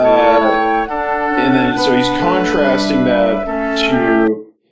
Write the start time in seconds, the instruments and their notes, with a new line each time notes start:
0.00 bassoon A3, clarinet E4, oboe C#5, flute A5
0.43 flute G5
0.85 clarinet D4, bassoon D4, oboe A4, flute F#5
1.30 bassoon C#4
1.75 bassoon B3, oboe B4
2.18 bassoon A3
2.57 bassoon G3, flute E5
3.44 bassoon A3, clarinet C#4, oboe A4
3.91 oboe G4